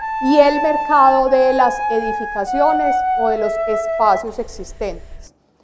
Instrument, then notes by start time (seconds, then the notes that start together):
flute
0.00 A5
1.25 G#5
2.44 F#5
3.35 E5